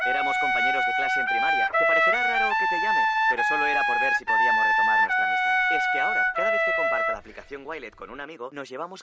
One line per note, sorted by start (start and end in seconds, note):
0.00 1.27 F#5
1.27 1.69 G5
1.73 2.13 E5
2.13 2.34 F#5
2.34 2.50 G5
2.50 3.35 A5
3.36 4.20 G#5
4.27 5.08 A5
5.08 6.34 F#5
6.34 7.19 E5